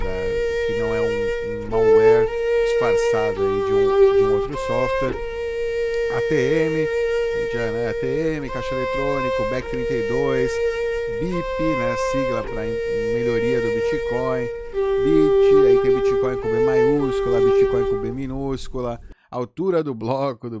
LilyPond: \new Staff \with { instrumentName = "viola" } { \time 4/4 \tempo 4 = 106 ais'2. a'4 | ais'2 g'2 | c''4 ais'2.~ | ais'2. c''4~ |
c''4 ais'2. | c''2 ais'2~ | ais'2 g'2~ | g'4 a'4 g'2 | }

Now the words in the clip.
Da, que não é um, um malware disfarçado aí de um, de um outro software. ATM, já, né? ATM, caixa eletrônico, BEC32, BIP, né, sigla para melhoria do Bitcoin, Bit, aí tem Bitcoin com B maiúscula, Bitcoin com B minúscula, altura do bloco do